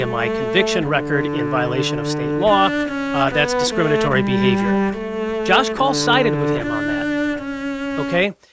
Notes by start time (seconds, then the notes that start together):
0.00 A3
0.83 D3
2.49 D4
2.88 C#4
3.30 B3
3.70 A3
4.12 G3
4.93 A3
5.79 D3
6.62 D4
7.38 C#4